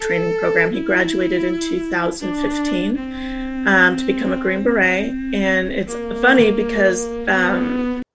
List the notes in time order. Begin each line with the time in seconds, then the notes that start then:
0.00 A4
0.73 E4
2.20 D4
2.95 C4
5.87 A#3
7.32 B3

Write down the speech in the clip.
training program. He graduated in 2015 um, to become a Green Beret. And it's funny because um,